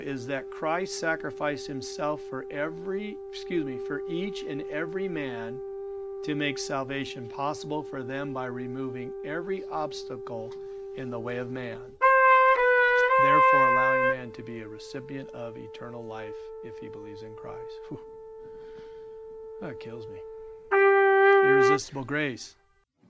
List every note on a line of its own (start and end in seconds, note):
0.00 12.00 G4
12.01 12.56 C5
12.57 13.09 B4
13.09 14.17 C5
14.17 20.71 A4
20.71 21.80 G4